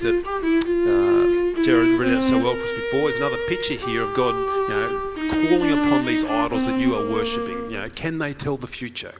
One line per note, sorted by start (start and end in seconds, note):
0.00 0.22 F4
0.25 0.42 G4
0.42 0.65 E4
0.65 1.54 F4
1.56 2.00 E4
2.01 2.43 C4
2.43 3.78 A#4
3.81 5.15 G4
5.16 5.60 D#4
5.60 6.03 D4
6.03 6.25 D#4
6.27 6.50 D4
6.50 6.93 C4
6.93 7.83 A#3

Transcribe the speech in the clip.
that uh, Jared read out so well for us before is another picture here of God, you know, calling upon these idols that you are worshipping. You know, can they tell the future?